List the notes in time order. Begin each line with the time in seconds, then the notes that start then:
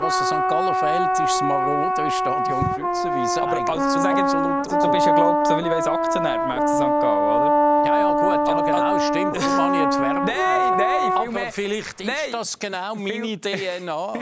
0.00 F#4
2.81 F4
3.74 C#4
4.70 D4
5.61 E4
6.54 D4
9.39 C#4
10.33 F#4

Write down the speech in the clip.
Was St. Gallen fehlt, ist das marode Stadion Schützenwiese. Aber also, sagen, du, du bist ja, glaube ich, so viel ich weiß, Aktionär beim FC St. Gallen, oder? Ja, ja, gut, ja, genau, stimmt. Darum habe ich jetzt Werbung Nein, nein, viel Aber mehr. vielleicht ist nein, das genau meine DNA.